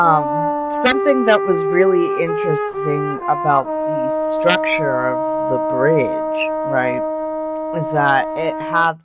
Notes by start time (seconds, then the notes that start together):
0.00 D4
0.90 G4
2.26 G#4
2.72 G4
3.19 F4
3.63 D#4